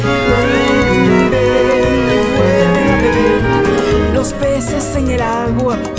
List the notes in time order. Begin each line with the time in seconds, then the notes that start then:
0.00 C#4 G#4 C#5 F5
0.23 B3
0.43 A#3 C#4 F#5
0.65 G#3
0.85 F#3 F#4 B4
1.07 A#4 E5
1.28 B3 B4 D#5
1.94 A#3
2.14 G#3 G#4
2.36 F#3
2.58 F3 C#5
2.77 G3 D#4 A#4
3.01 G#3 B4
3.23 G#4
3.41 D#3 C#4 G4 A#4
3.63 B3 G#4
3.84 G#2 D#4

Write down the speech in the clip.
Beben beben y vuelven a beber los peces en el agua